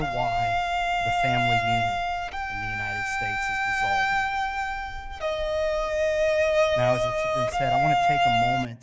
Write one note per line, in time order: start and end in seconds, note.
0.00 2.31 F5
2.31 5.20 G5
5.20 7.51 D#5
7.52 8.65 F5